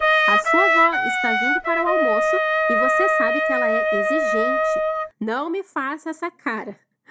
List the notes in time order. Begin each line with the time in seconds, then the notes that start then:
0.00 D#5
0.44 E5
0.92 F#5
1.63 E5
1.85 D#5